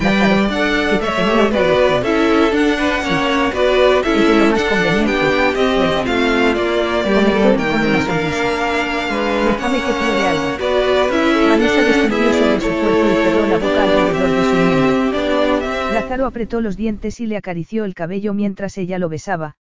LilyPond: <<
  \new Staff \with { instrumentName = "violin" } { \time 4/4 \tempo 4 = 119 g''4 fis''4 e''4 d''4 | e''4 fis''2 d''4 | e''4 fis''4 g''4 dis''4 | f''4 d''2 g''4 |
f''2. fis''4~ | fis''4 d''4 e''4 fis''4 | e''8 d''8 cis''2 d''4 | e''2 d''4 e''4 | }
  \new Staff \with { instrumentName = "violin" } { \time 4/4 d''2 cis''4 b'4 | a'4. b'8 cis''4 b'4 | a'2 g'2 | f'2 g'8 a'8 ais'4~ |
ais'2 b'4 cis''4~ | cis''4 b'4. a'4. | gis'4 a'2 g'4~ | g'1 | }
  \new Staff \with { instrumentName = "viola" } { \time 4/4 b'4 a'4. g'8 fis'4 | e'4 d'4 cis'4 fis'4 | e'4 d'2 c'4~ | c'4 ais2~ ais8 c'8 |
d'2. cis'4~ | cis'4 fis'4 e'4 d'8 cis'8 | b4 e'2 d'4 | c'2 d'4 c'4 | }
  \new Staff \with { instrumentName = "cello" } { \time 4/4 g4 d'4 a4 b4 | cis'4 d'4 ais4 b4 | cis'4 d'4 b4 c'4 | a4 ais4 g4 dis4 |
ais2 gis4 ais4~ | ais4 b4 cis'4 d'4 | e'4 a2 b4 | c'2 b4 c'4 | }
>>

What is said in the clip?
Lázaro, que ya tenía una erección. Sí. Es de lo más conveniente, ¿verdad? Comentó él con una sonrisa. Déjame que pruebe algo. Vanessa descendió sobre su cuerpo y cerró la boca alrededor de su miembro. Lázaro apretó los dientes y le acarició el cabello mientras ella lo besaba,